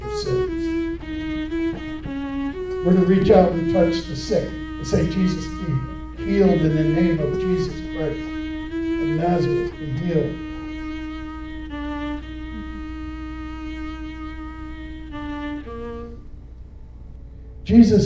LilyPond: \new Staff \with { instrumentName = "viola" } { \time 4/4 \tempo 4 = 119 gis'8 fis'8 e'4 dis'4 e'8 dis'8 | cis'4 fis'2 e'4 | dis'1~ | dis'16 e'8 dis'8 e'4 fis'4 dis'8.~ |
dis'4~ dis'16 e'4 f'4 dis'8.~ | dis'2.~ dis'16 d'8.~ | d'16 dis'2.~ dis'8.~ | dis'2 d'4 ais4 | }